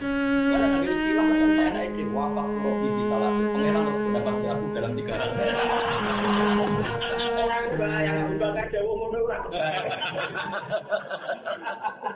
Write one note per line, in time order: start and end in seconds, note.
0.00 0.86 C#4
0.86 1.71 D#4
1.71 5.14 G#3
5.15 5.98 A#3
5.98 6.84 G#3
6.86 7.71 A#3
7.71 8.57 D#3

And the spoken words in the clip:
Mana ada istilah kadang saya enak ide, wafak turun di salatin. Pangeran terus pendapat aku dalam tiga rat. orang kebayang Abu Bakar orang kebayang.